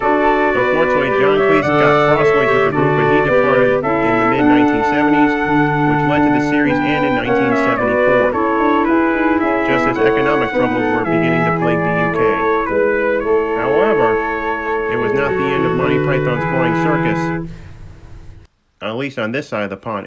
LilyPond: <<
  \new Staff \with { instrumentName = "trumpet" } { \time 4/4 \tempo 4 = 110 d''2~ d''8 e''8 fis''4 | e''4 d''2 e''4 | fis''1~ | fis''16 g''4 fis''8 e''8 d''4 cis''8.~ |
cis''16 b'4 e''4 fis''4.~ fis''16~ | fis''16 e''4 d''4 cis''4 b'8.~ | b'16 cis''2.~ cis''8.~ | cis''4 b'2. | }
  \new Staff \with { instrumentName = "flute" } { \time 4/4 a'4 b'4. cis''8 d''4 | cis''4 a'4 b'4 a'4~ | a'1~ | a'16 b'4 cis''4 b'4 a'8.~ |
a'16 gis'2 cis''4 b'8 a'16~ | a'16 gis'2 a'4 b'8.~ | b'16 a'2.~ a'8.~ | a'2 gis'2 | }
  \new Staff \with { instrumentName = "clarinet" } { \time 4/4 fis'2 g'4 a'4~ | a'8 g'8 fis'4 g'4 e'4 | d'1~ | d'4~ d'16 cis'4 fis'4 e'8.~ |
e'2.~ e'16 dis'8.~ | dis'16 e'2.~ e'8.~ | e'1 | fis'2 e'2 | }
  \new Staff \with { instrumentName = "tuba" } { \time 4/4 d'4 b4 g4 d4 | a4 d4 b4 cis'4 | d'2 d4~ d16 d'8.~ | d'16 b4 ais4 b4 cis'8 d'16~ |
d'16 e'8 dis'8 cis'8 b8 a4 b8.~ | b16 e2 a4 gis8.~ | gis16 a2.~ a16 gis8 | fis8 e8 d4 e2 | }
>>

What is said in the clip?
Unfortunately, John Cleese got crossways with the group and he departed in the mid 1970s which led to the series end in 1974, just as economic troubles were beginning to plague the UK. However, it was not the end of Monty Python's Flying Circus, at least on this side of the pond.